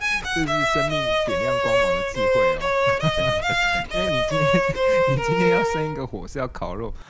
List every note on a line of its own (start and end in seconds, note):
0.00 0.21 G#5
0.24 0.45 F#5
0.47 0.89 E5
0.89 1.28 D#5
1.28 2.14 C#5
2.14 2.57 C5
2.60 3.00 C#5
3.00 3.41 D#5
3.41 3.84 F5
3.90 4.30 D#5
4.30 4.73 C#5
4.75 5.16 C5
5.16 6.02 A#4